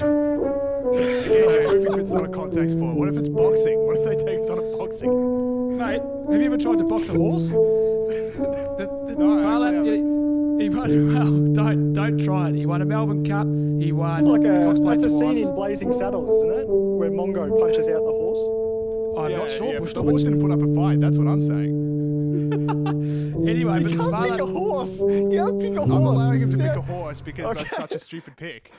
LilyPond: \new Staff \with { instrumentName = "tuba" } { \time 4/4 \tempo 4 = 72 d'8 cis'8 b8 a8 g8 fis8 e8 d8 | a2 b4 cis'8 d'8 | e'8 e8 a4 cis'4 d'4~ | d'4 d2.~ |
d4 d'4. cis'8 b8 a8 | g4 a2. | d1 | e4 fis4 g4 c4 | }